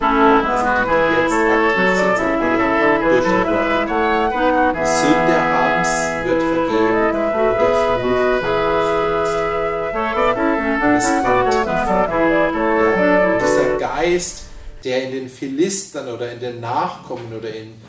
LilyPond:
<<
  \new Staff \with { instrumentName = "flute" } { \time 4/4 \tempo 4 = 139 a'4 b'2 cis''4~ | cis''8 d''8 e''2 b'4 | e''4 fis''2 e''4~ | e''2~ e''8 b'4 cis''8 |
dis''8 e''2 dis''4 e''8~ | e''1~ | e''4 fis''2 e''8 d''8 | e''8 d''8 cis''4 d''4 b'4 | }
  \new Staff \with { instrumentName = "oboe" } { \time 4/4 e'4. fis'8 gis'4 a'4~ | a'4. gis'8 a'4 gis'8 a'8 | b'4 cis''4 b'8 fis'8 gis'4~ | gis'2.~ gis'8 a'8~ |
a'8 b'2.~ b'8~ | b'2. cis''8 d''8 | a'2 d''8 cis''8 b'8 a'8 | gis'4 a'2. | }
  \new Staff \with { instrumentName = "clarinet" } { \time 4/4 cis'4 b4 e'2 | fis'4 e'2.~ | e'2 dis'4 b4~ | b2~ b8 e'4.~ |
e'4 fis'8 gis'4 fis'4 gis'8~ | gis'2. a'4 | e'8 cis'8 d'8 e'8 fis'4 b4 | e'2 d'8 e'8 fis'4 | }
  \new Staff \with { instrumentName = "bassoon" } { \time 4/4 a4 gis4 e4 a4 | fis4 cis8 b,8 cis8 d8 e8 fis8 | gis4 a4 b4 e4~ | e2.~ e8 a8~ |
a8 gis8 a8 b4 b,4 e8~ | e2. a8 b8 | cis'8 a8 d'8 cis'8 b8 a8 gis8 fis8 | e4 a4 fis4 d4 | }
>>